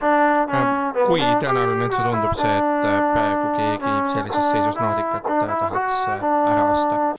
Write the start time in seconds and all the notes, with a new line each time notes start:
0.01 D4
0.48 C#4
0.94 B3
1.19 D4
1.46 G4
1.90 F#4
2.13 E4
2.38 D4
3.79 C#4
4.33 D4
4.75 E4
5.27 D4
5.47 E4
5.73 F#4
6.21 D4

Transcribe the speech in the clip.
äh, kui tõenäoline üldse tundub see, et äh, praegu keegi sellises seisus Nordicat äh, tahaks äh, ära osta?